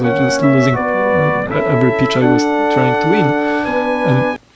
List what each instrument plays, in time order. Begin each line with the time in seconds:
0.00 tuba A#3, trombone C#4, horn C#5, trumpet F#5
0.41 trumpet E5
0.72 tuba B3, trombone F#4, horn B4, trumpet D5
1.47 tuba C#4, trombone E4, horn A4, trumpet E5
2.19 trombone D4, tuba D4, trumpet F#5
3.64 tuba B3, horn B4, trumpet G#5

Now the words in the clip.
like just losing uh, every pitch I was trying to win, and